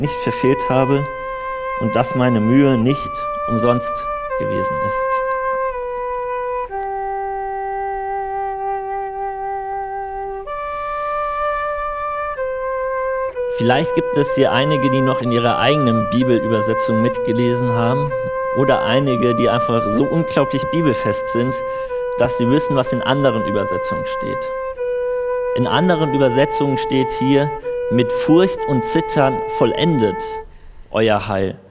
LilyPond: \new Staff \with { instrumentName = "flute" } { \time 4/4 \tempo 4 = 63 b'4 c''2 d''4~ | d''8 c''4. b'4 g'4~ | g'2. d''4~ | d''4 c''4 b'4 c''4 |
d''4 c''4 b'4 c''4 | d''4 c''2 b'4 | c''2 b'4 a'4~ | a'4 b'4 a'2 | }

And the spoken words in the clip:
nicht verfehlt habe und dass meine Mühe nicht umsonst gewesen ist. Vielleicht gibt es hier einige, die noch in ihrer eigenen Bibelübersetzung mitgelesen haben oder einige, die einfach so unglaublich bibelfest sind, dass sie wissen, was in anderen Übersetzungen steht. In anderen Übersetzungen steht hier, mit Furcht und Zittern vollendet euer Heil.